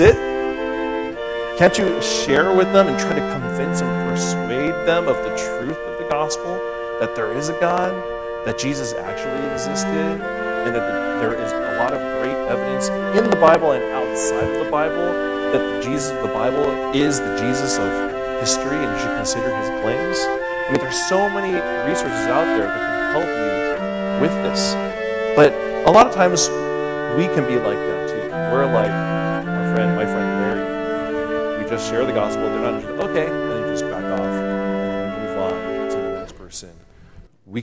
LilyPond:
<<
  \new Staff \with { instrumentName = "clarinet" } { \time 4/4 \tempo 4 = 53 c''4 d''4 e''4 f''4~ | f''4 d''2. | e''4 f''4 e''4 d''4 | c''4 d''4 e''4 f''4 |
e''8 f''8 g''4 a''4 g''4 | f''4 e''4. d''4.~ | d''4 g''4 f''4 e''8 d''8 | e''4 d''4 e''2 | }
  \new Staff \with { instrumentName = "horn" } { \time 4/4 g'8 a'8 ais'2 a'4 | c''4 ais'2.~ | ais'4 c''8 d''4 c''4 b'8 | a'4 g'2.~ |
g'4 c''4. f''8 d''8 e''8~ | e''8 d''4. cis''4 a'4~ | a'4 e''4 a'2~ | a'8 g'8 fis'4 b'4 a'8 g'8 | }
  \new Staff \with { instrumentName = "cello" } { \time 4/4 e'4 f'4 g'4 c'4 | f'1 | g'4 f'8 d'8 e'16 f'16 g'4 f'8 | e'4 d'4 c'4 d'4 |
c'4. g'8 f'4. e'8 | f'8 a'8 ais'4 a'8 g'8 fis'4~ | fis'4 b8 cis'8 d'2 | cis'4 d'2 cis'4 | }
  \new Staff \with { instrumentName = "cello" } { \time 4/4 c'4 ais8 a8 g4 f4 | a4 ais2. | a8 g8 a8 b8 c'4 g4 | a4 b4 c'4 b4 |
c'8 d'8 e'4 f'4 b8 cis'8 | d'4 g4 a4 d4~ | d4 e4 f8 g8 a4 | a,4 d4 g4 a4 | }
>>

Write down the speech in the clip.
it? Can't you share with them and try to convince and persuade them of the truth of the gospel? That there is a God, that Jesus actually existed, and that the, there is a lot of great evidence in the Bible and outside of the Bible that the Jesus of the Bible is the Jesus of history and you should consider his claims. I mean, there's so many resources out there that can help you with this. But a lot of times we can be like that too. We're like our friend, my friend Larry. We just share the gospel. They're not interested. Okay. And then you just back off and then you move on to the next person. We